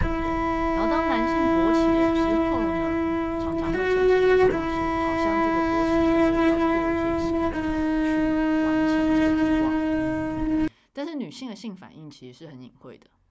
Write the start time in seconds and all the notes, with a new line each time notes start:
0.02 E4
3.74 F#4
4.51 E4
7.52 D#4